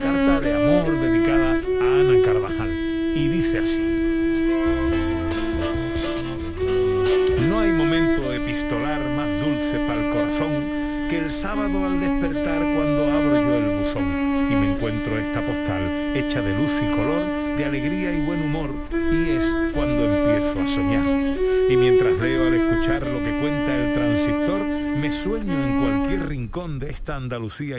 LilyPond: \new Staff \with { instrumentName = "viola" } { \time 4/4 \tempo 4 = 73 cis'8 d'8 e'4 fis'4 e'4~ | e'1 | fis'4 e'4 d'2~ | d'2 cis'4 d'4~ |
d'4 cis'4 d'2~ | d'2. e'4 | d'4 cis'4 fis'4 e'4 | d'2. cis'4 | }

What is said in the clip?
carta de amor dedicada a Ana Carvajal. Y dice así. No hay momento epistolar más dulce para el corazón que el sábado al despertar cuando abro yo el buzón y me encuentro esta postal hecha de luz y color, de alegría y buen humor, y es cuando empiezo a soñar. Y mientras leo al escuchar lo que cuenta el transistor, me sueño en cualquier rincón de esta Andalucía